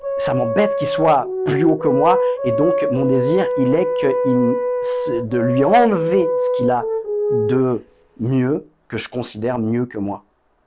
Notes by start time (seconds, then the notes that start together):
0.00 C#5
1.21 F#4
1.78 B4
2.36 C#5
2.93 B4
5.29 C#5
5.89 B4
6.79 A4
7.04 G#4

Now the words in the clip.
ça m'embête qu'il soit plus haut que moi, et donc mon désir, il est que de lui enlever ce qu'il a de mieux, que je considère mieux que moi.